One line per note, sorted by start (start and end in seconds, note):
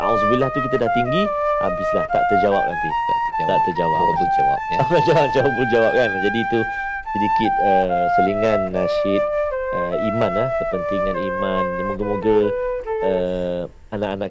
0.00 0.39 D5
0.39 0.81 D#5
0.84 1.05 F5
1.05 1.25 D#5
1.25 1.66 D5
1.66 2.08 D#5
2.08 2.49 F5
2.49 2.69 G5
2.69 2.89 G#5
2.89 3.31 A#5
3.31 3.73 A5
3.74 4.15 A#5
4.15 4.56 G5
4.56 5.38 A5
5.38 7.04 G5
7.04 7.43 A5
7.43 7.85 G5
7.88 8.27 F5
8.27 8.69 E5
8.72 9.50 D5
9.50 9.90 C5
9.90 10.72 E5
10.72 11.13 D5
11.14 11.96 C5
12.00 12.21 B4
12.21 12.41 A4
12.41 12.82 B4
12.85 13.26 A4